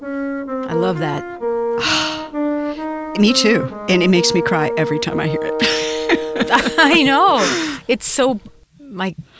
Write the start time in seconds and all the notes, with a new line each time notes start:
0.00 C#4
0.46 C4
0.69 A#3
0.93 F4
1.39 A#3
1.83 D#4
2.32 D4
2.76 D#4
3.25 C4
3.69 G#3
4.13 A#3
5.06 D#3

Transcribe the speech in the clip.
I love that. me too. And it makes me cry every time I hear it. I know. It's so my